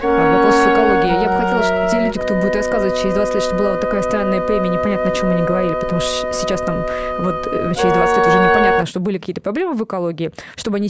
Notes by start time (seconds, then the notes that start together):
0.00 A#3 C#4 C#5 F#5
1.07 F#3 F#4 A#4
1.57 E5
2.13 B3 B4 D#5
7.75 A#3 C#5 F#5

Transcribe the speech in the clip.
а, вопросов экологии. Я бы хотела, чтобы те люди, кто будет рассказывать через 20 лет, что была вот такая странная премия, непонятно, о чем они говорили, потому что сейчас там вот э, через 20 лет уже непонятно, что были какие-то проблемы в экологии, чтобы они